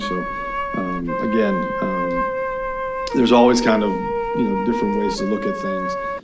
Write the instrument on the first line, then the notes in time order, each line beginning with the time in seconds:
flute
0.00 C#5
1.07 C5
3.08 A#4
5.16 C#5